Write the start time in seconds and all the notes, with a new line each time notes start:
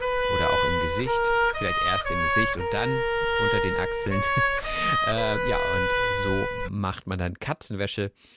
0.00 B4
1.05 A#4
1.53 D#5
2.04 C#5
2.59 A#4
4.10 C#5
4.63 D#5
5.16 B4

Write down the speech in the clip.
oder auch im Gesicht vielleicht erst im Gesicht und dann unter den Achseln. äh, ja, und so macht man dann Katzenwäsche.